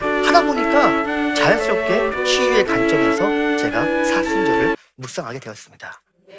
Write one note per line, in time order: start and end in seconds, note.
0.00 0.55 D4
0.00 0.54 F#4
0.00 1.33 A4
0.00 0.51 D5
0.55 1.05 C#4
0.55 1.05 E4
0.55 1.07 E5
1.05 1.58 D4
1.05 1.32 D4
1.05 1.59 F#5
1.33 1.86 A4
1.33 1.59 D5
1.59 2.12 A3
1.59 2.12 C#5
1.59 2.10 E5
1.86 2.13 G4
2.10 2.66 B3
2.10 2.66 F#4
2.10 2.63 B4
2.10 2.63 D5
2.63 3.18 C#4
2.63 3.17 E4
2.63 3.70 A4
2.63 3.17 E5
3.17 3.70 D4
3.17 4.24 D4
3.17 3.70 F#5
3.71 4.75 E4
3.71 4.27 B4
3.71 4.24 G#5
4.24 4.75 C#4
4.24 4.75 A4
4.24 4.75 A5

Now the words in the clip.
하다 보니까 자연스럽게 치유의 관점에서 제가 사순절을 묵상하게 되었습니다.